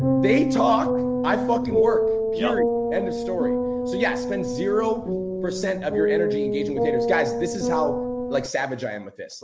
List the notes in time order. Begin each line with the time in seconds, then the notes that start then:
0.00 C4
0.83 B3
1.71 A3
2.54 A#3
3.38 B3
5.05 F#3
5.89 G#3
6.76 A#3
7.60 B3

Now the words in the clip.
They talk, I fucking work. Period. Yep. End of story. So yeah, spend zero percent of your energy engaging with haters. Guys, this is how like savage I am with this.